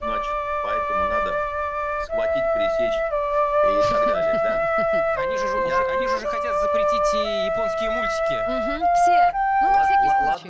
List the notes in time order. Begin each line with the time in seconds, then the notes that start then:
0.00 D5
2.08 E5
3.10 D5
4.14 E5
5.16 C5
6.23 D5
7.24 E5
8.79 F5
9.32 G5